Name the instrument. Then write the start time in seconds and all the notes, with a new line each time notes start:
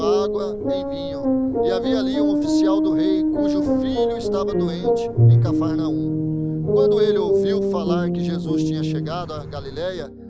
tuba
0.00 G#3
0.64 C#4
1.22 C4
1.54 A#3
1.83 C4
2.13 D4
2.43 D#4
3.35 D4
3.65 C4
3.94 A#3
4.23 G#3
4.52 F3
4.83 A#3
5.16 A#2
5.44 D#3
6.66 G#3
7.25 G3
7.85 F3
8.44 D#3